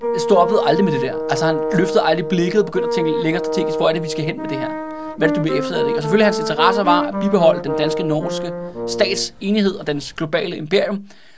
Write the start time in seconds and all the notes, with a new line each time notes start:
0.00 A#3
1.08 D#3
2.73 A#3
3.27 D#3
4.35 D#4
5.18 D4
5.47 C4
5.72 A#3
6.00 A3
6.55 A#3
6.82 D4
7.11 G3
7.35 F3
7.64 D#3
8.18 F3
8.72 A#2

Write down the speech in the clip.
stoppede aldrig med det der. Altså, han løftede aldrig blikket og begyndte at tænke længere strategisk, hvor er det, vi skal hen med det her? Hvad det, du bliver efterladt? Ikke? Og selvfølgelig hans interesser var at bibeholde den danske, norske stats enighed og dens globale imperium.